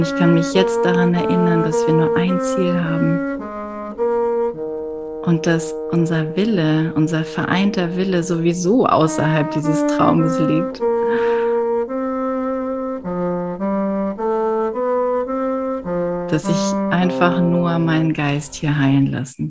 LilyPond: \new Staff \with { instrumentName = "bassoon" } { \time 4/4 \tempo 4 = 106 cis'4 ais4 a4 ais4 | c'4 cis'4 gis4 ais4 | dis1~ | dis1 |
dis'4 d'4 c'4 ais4~ | ais4 c'2 f4 | g4 a4 b4 c'4 | f4 g4 c2 | }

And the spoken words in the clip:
ich kann mich jetzt daran erinnern, dass wir nur ein Ziel haben und dass unser Wille, unser vereinter Wille sowieso außerhalb dieses Traumes liegt. Dass ich einfach nur meinen Geist hier heilen lassen